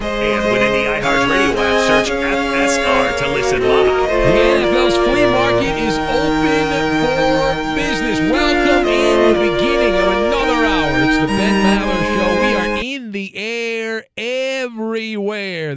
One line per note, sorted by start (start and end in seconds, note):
0.00 1.02 G#3
0.00 3.32 G#4
0.00 1.01 C5
0.00 1.02 D#5
1.01 1.53 C#4
1.01 1.52 C#5
1.01 1.27 F5
1.28 1.54 F#5
1.53 2.05 C4
1.53 2.06 D#5
1.53 2.06 G#5
2.06 2.82 C#4
2.06 3.60 C#5
2.06 3.59 F5
2.82 3.06 C4
3.06 3.57 A#3
3.32 4.09 F#4
3.59 3.84 C4
3.59 3.86 A4
3.59 4.62 D#5
3.86 4.08 A#3
3.86 4.08 A#4
4.08 4.60 A3
4.08 5.63 F4
4.08 4.59 C5
4.61 5.13 A#3
4.61 8.83 A#4
4.61 5.62 D5
5.13 5.64 A#2
5.62 7.83 D#3
5.62 8.30 D#4
5.62 8.31 G5
7.84 8.35 D#4
8.30 8.83 D4
8.30 10.35 F4
8.30 8.83 F5
8.83 9.35 A3
8.83 9.34 C5
8.83 9.34 D#5
9.34 10.39 A#3
9.34 11.78 A#4
9.34 10.37 D5
10.37 11.28 D#4
10.37 12.82 D#4
10.37 11.27 G5
11.27 11.79 G3
11.27 11.78 A#5
11.79 12.81 G#3
11.79 12.82 C5
11.79 12.82 G#5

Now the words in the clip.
And within the iHeartRadio app, search FSR to listen live. The NFL's flea market is open for business. Welcome in the beginning of another hour. It's the Ben Maller Show. We are in the air everywhere.